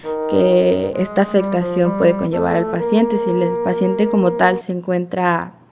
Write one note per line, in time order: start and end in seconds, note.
0.03 0.92 D#3
0.92 1.37 G#3
1.37 1.58 G3
1.58 1.81 F3
1.82 2.28 G3
2.31 2.77 A3
2.77 4.61 A#3